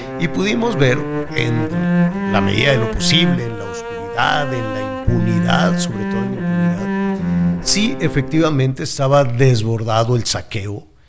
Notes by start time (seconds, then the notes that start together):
0.00 C3
0.85 D3
1.28 D#3
1.70 F3
2.11 G3
2.53 A3
2.98 F3
3.38 A#3
4.23 C4
5.06 F3
5.91 G3
6.39 F3
6.77 G3
7.18 F2
7.62 C3